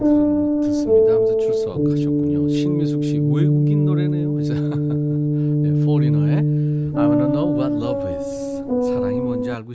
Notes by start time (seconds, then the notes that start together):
0.00 D4
0.85 A3
1.75 D3
6.93 D4
7.80 C#4
8.68 B3